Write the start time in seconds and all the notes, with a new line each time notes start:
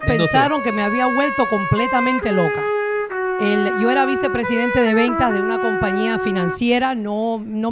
0.00 D#5
0.45 C#5
1.76 C5
2.21 G#4
3.10 F#4
4.42 B4
4.85 A4
5.07 E4
5.28 F#4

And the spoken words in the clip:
pensaron que me había vuelto completamente loca. El- yo era vicepresidente de ventas de una compañía financiera, no, no,